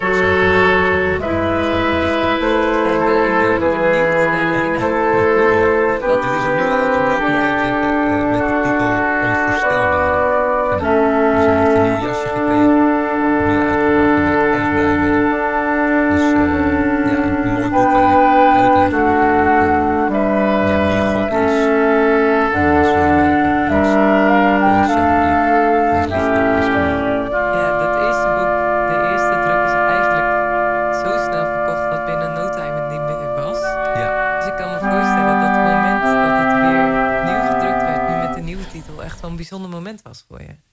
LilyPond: <<
  \new Staff \with { instrumentName = "flute" } { \time 4/4 \tempo 4 = 50 cis''4 e''4 c''4 b'4 | c''4 b'4 a'2 | d''4 e''4 fis''2~ | fis''2~ fis''8. g''4 fis''16~ |
fis''8. e''2 fis''4 e''16~ | e''16 f''16 g''16 f''4 e''8 d''4.~ d''16~ | d''1~ | d''2 e''2 | }
  \new Staff \with { instrumentName = "oboe" } { \time 4/4 a'4 b'4. a'8 gis'4 | a'4 g'2 fis'4~ | fis'4 a'2.~ | a'2~ a'8. b'4 fis'16~ |
fis'8. b'4 a'2 ais'16~ | ais'8. a'4 g'4 f'4~ f'16~ | f'1 | fis'4 g'2. | }
  \new Staff \with { instrumentName = "clarinet" } { \time 4/4 fis'4 e'2.~ | e'4 d'2.~ | d'4 cis'4 d'2~ | d'1~ |
d'4.~ d'16 cis'4 d'4~ d'16~ | d'4.~ d'16 cis'4 a4~ a16~ | a1~ | a4 b4 c'4 b4 | }
  \new Staff \with { instrumentName = "bassoon" } { \time 4/4 fis4 gis4 a4 e4 | a4 b8 c'8 d'2 | b4 a4 d'4 d4~ | d8. d'4 cis'4 b4 a16~ |
a8. g4 a4 d4 g16~ | g8. a4 a,4 d4~ d16~ | d1~ | d4 g4 c2 | }
>>